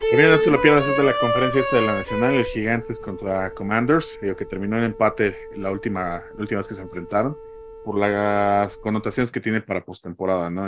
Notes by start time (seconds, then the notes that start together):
0.01 A4
0.53 B4
0.78 C#5
1.02 D5
1.54 C#5
2.07 B4
2.57 A4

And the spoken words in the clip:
Primero, no te lo pierdas es de la conferencia esta de la Nacional, el Gigantes contra Commanders, que terminó en empate la última, la última vez que se enfrentaron por las connotaciones que tiene para postemporada, ¿no?